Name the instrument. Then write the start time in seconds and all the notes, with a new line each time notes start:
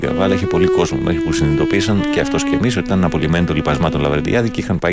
viola
0.02 B3
0.42 F#4
0.89 E4
1.97 D4
2.19 C#4
2.61 B3